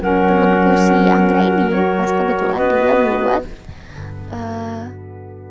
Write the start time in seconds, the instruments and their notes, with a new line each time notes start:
0.00 cello F#3, saxophone C#4, clarinet A#4, flute F#5
1.71 saxophone F#4, flute C#5
2.56 cello B3, clarinet B4, flute D#5